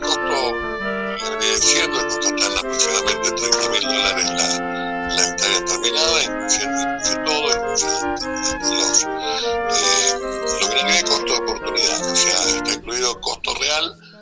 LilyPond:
<<
  \new Staff \with { instrumentName = "flute" } { \time 4/4 \tempo 4 = 150 d''2 e''2 | d''2~ d''8 e''4 c''8~ | c''8 d''4 e''4 f''4.~ | f''4. c''4 cis''4 dis''8 |
f''16 fis''16 f''4 dis''4 f''4 g''8~ | g''8 gis''2 g''4 f''8~ | f''8 g''8 f''8 dis''4 f''4 dis''8 | cis''4 c''8 cis''16 dis''16 c''4 ais'4 | }
  \new Staff \with { instrumentName = "oboe" } { \time 4/4 a'4 d''2 cis''4 | a'2 b'8 c''4.~ | c''8 ais'8 a'8 g'4 a'4.~ | a'2~ a'8 ais'4 gis'8~ |
gis'2~ gis'8 cis''8 c''8 ais'8~ | ais'8 c''4 ais'4. c''8 d''8~ | d''4. c''2~ c''8~ | c''8 ais'4 a'16 g'16 a'4 f'4 | }
  \new Staff \with { instrumentName = "clarinet" } { \time 4/4 f'2 ais'4 a'8 g'8 | f'2~ f'8 g'4. | f'4. c'2~ c'8~ | c'4. f'2 dis'8~ |
dis'8 cis'4 dis'4 ais'8 gis'8 g'8 | f'8 dis'4 f'4 g'8 a'8 ais'8 | gis'8 g'2 gis'4 f'8~ | f'4 fis'8 dis'8 c'8 f'16 dis'16 d'4 | }
  \new Staff \with { instrumentName = "bassoon" } { \time 4/4 d'8 c'8 ais8 a8 g4 a4 | d4. d'4 c'8 ais8 a8~ | a8 ais4 c'4 f4.~ | f2~ f8 ais4 c'8~ |
c'8 cis'4 c'4 ais4 dis'8 | d'8 c'4 d'4 dis'4 ais8~ | ais8 b4 c'8 ais8 gis8 g8 a8 | ais4 dis4 f4 ais,4 | }
>>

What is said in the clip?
costo, le venía diciendo, el costo aproximadamente 30 mil dólares la, la hectárea terminada, incluye, incluye todo, incluye los, eh, lo que no tiene costo de oportunidad, o sea, está incluido costo real,